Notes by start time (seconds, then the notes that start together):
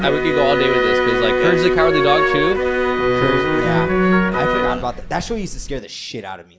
0.00 B3 F#4 B4 D#5
1.77 A#3 C#5
2.55 B3 B4 D#5
2.99 B2
3.24 C#3
3.43 D#3
3.64 E3
3.88 F#3 C#5
4.11 A#4
4.32 B3 B4 D#5